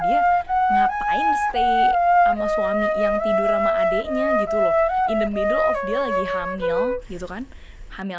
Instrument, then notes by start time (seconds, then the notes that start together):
flute
0.00 F5
0.46 F#5
0.88 G#5
1.53 F#5
1.92 F5
2.35 D#5
3.19 E5
4.04 D#5
4.46 E5
4.88 F#5
5.07 E5
5.33 D#5
5.74 C#5
6.59 B4